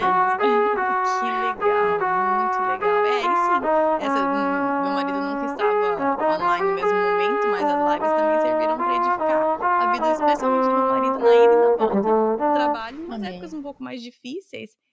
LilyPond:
\new Staff \with { instrumentName = "trombone" } { \time 4/4 \tempo 4 = 150 fis'4 gis'4 fis'2 | gis'4 fis'2 gis'4 | f'4 dis'4 cis'2~ | cis'2 gis'4 cis'8 dis'8 |
f'8 g'8 gis'2 d'4 | dis'2 f'4 dis'4 | f'4 dis'8 d'8 c'2 | ais4. a16 g16 a4 d'4 | }